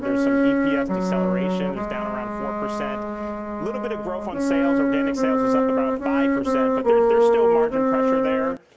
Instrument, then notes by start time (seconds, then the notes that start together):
bassoon
0.00 C#4
0.88 F#3
1.75 G#3
4.31 C#4
5.15 C4
5.98 C#4
6.44 C4
6.83 A#3
7.69 C4